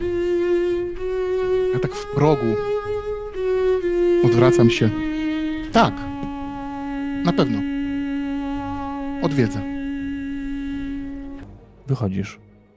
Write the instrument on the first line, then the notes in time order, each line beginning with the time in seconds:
viola
0.00 F4
0.97 F#4
1.90 G#4
3.34 F#4
3.81 F4
4.75 D#4
5.72 C#4